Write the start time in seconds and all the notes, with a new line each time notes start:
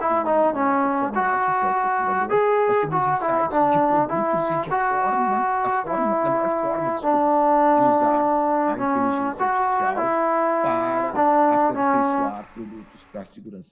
0.00 E4
0.25 D#4
0.54 C#4
1.15 F#4
2.29 G#4
2.91 F#4
3.20 E4
3.50 D4
4.08 E4
4.70 F#4
5.86 E4
7.02 D4
8.77 C#4
9.39 F#4
9.96 E4
11.16 D4
11.74 C#4